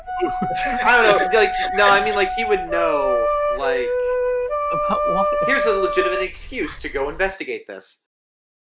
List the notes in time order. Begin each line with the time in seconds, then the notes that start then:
0.00 F#5
2.69 D5
3.61 B4
4.49 D5